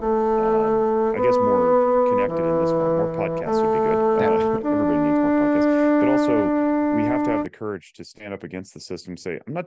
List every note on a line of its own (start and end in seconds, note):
0.00 1.15 A3
1.15 2.27 B3
2.27 3.42 E3
3.45 4.60 A3
4.63 7.46 D4